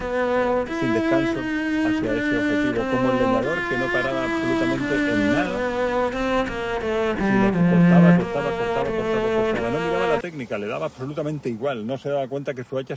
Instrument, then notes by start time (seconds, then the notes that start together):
cello
0.00 B3
0.67 E4
1.35 D#4
2.06 D4
2.76 C4
3.43 F4
4.09 E4
4.79 D4
5.45 B3
6.12 C4
6.47 A#3
6.81 A3
7.19 G3
7.53 F3
8.20 A#3
8.86 A3
9.58 A#3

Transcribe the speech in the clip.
eh, sin descanso hacia ese objetivo, como el leñador que no paraba absolutamente en nada, sino que cortaba, cortaba, cortaba, cortaba, cortaba. No miraba la técnica, le daba absolutamente igual, no se daba cuenta que su hacha